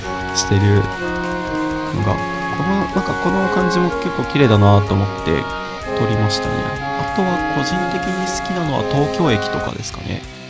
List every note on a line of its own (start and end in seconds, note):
0.00 0.97 F#3
0.00 0.97 C#4
0.00 1.95 F#4
0.00 0.98 A#4
0.97 1.45 F3
0.97 1.92 D#4
0.97 1.94 C5
1.47 1.93 D#3
1.92 2.90 F3
1.92 5.79 C#4
1.92 2.92 G#4
1.92 2.91 C#5
2.92 3.41 F#3
2.92 3.88 F#4
2.92 3.41 A#4
3.41 3.88 G#3
3.41 3.88 C5
3.88 4.36 A#3
3.88 4.85 F4
3.88 4.85 C#5
4.37 4.85 G#3
4.85 5.82 F#3
4.85 5.81 A#4
4.85 6.79 D#5
5.81 6.78 G#3
5.81 6.78 C4
5.81 9.20 G#4
6.78 7.26 C#3
6.78 8.72 C#4
6.78 8.73 F5
7.28 7.74 D#3
7.74 8.23 F3
8.25 8.73 F#3
8.72 9.68 G#3
8.72 9.68 C4
8.72 9.68 D#5
9.23 9.68 F#4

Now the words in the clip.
してるのが、この、なんかこの感じも結構綺麗だなと思って撮りましたね。あとは個人的に好きなのは東京駅とかですかね。